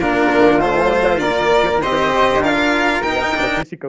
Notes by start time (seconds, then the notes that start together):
0.00 A#3 D4 F4 A#4
0.59 A3 F4 C5
1.19 A#3 A#4 D5
1.81 C4 G4 C5 D#5
2.38 D4 F4 A#4 F5
3.02 D#4 G5
3.35 D4